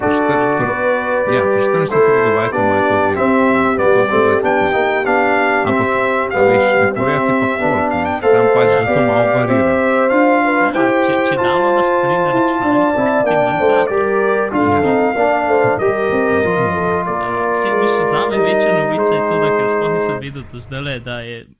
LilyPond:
<<
  \new Staff \with { instrumentName = "trumpet" } { \time 4/4 \tempo 4 = 95 d''2. c''4 | d''4 e''4 d''4 g''4 | f''4 e''4 f''4 e''4~ | e''8 f''16 g''16 f''2 e''4 |
f''4 g''4 a''2~ | a''4 g''4 d''4 f''4~ | f''4 dis''2 d''4~ | d''4 dis''4 c''2 | }
  \new Staff \with { instrumentName = "horn" } { \time 4/4 a'4 b'2 a'4 | g'1~ | g'1~ | g'4 c''4 d''4 c''4~ |
c''8 b'8 c''2. | d''4. c''8 ais'4 a'4 | d''8 c''8 ais'4. a'8 ais'4~ | ais'2 gis'2 | }
  \new Staff \with { instrumentName = "trombone" } { \time 4/4 fis'2 g'4 e'4 | d'4 c'4 b8 c'8 d'8 dis'8 | d'4 c'4 b4 c'4 | d'4 a'4 g'2 |
f'4 g'4 f'2~ | f'8 e'8 d'4 g'4 f'8 dis'8 | d'4 g'4 f'2~ | f'4 dis'2. | }
  \new Staff \with { instrumentName = "tuba" } { \time 4/4 d'4 b4 g4 a4 | b4 c'4 g8 a8 b8 ais8 | b4 c'4 g4 c'4 | b4 a4 b4 c'4 |
d'4 e'4 f'4. e'8 | d'8 c'8 ais8 a8 g4 d'8 c'8 | ais8 a8 g8 c'8 f4 ais4 | gis4 g4 gis2 | }
>>